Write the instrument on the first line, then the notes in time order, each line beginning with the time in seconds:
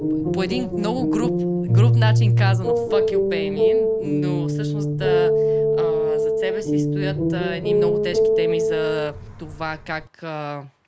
tuba
0.00 D#3
0.24 F3
0.48 F#3
0.72 F3
0.98 D#3
1.21 F3
1.68 A#2
2.64 A#3
2.88 A3
3.10 G3
3.56 A3
4.03 D3
5.02 A3
6.65 D3
7.17 E3
7.38 F#3
7.63 G#3
8.12 A3